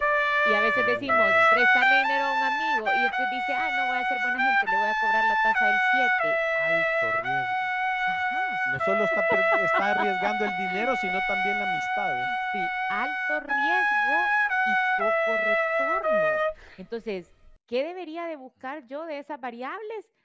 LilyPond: \new Staff \with { instrumentName = "trumpet" } { \time 4/4 \tempo 4 = 116 d''2 e''4 fis''8 g''8 | a''4. g''8 fis''2~ | fis''8 g''8 a''4.~ a''16 fis''4~ fis''16 | e''2 fis''2~ |
fis''4 e''2 fis''4~ | fis''1~ | fis''2 gis''2 | fis''4 e''2 dis''4 | }